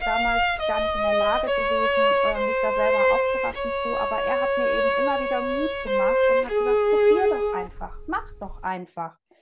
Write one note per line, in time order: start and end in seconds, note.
0.00 0.59 F5
0.59 1.46 D#5
1.46 2.34 C#5
2.34 3.52 C5
3.54 5.86 C#5
5.86 6.45 C5
6.49 7.66 G#4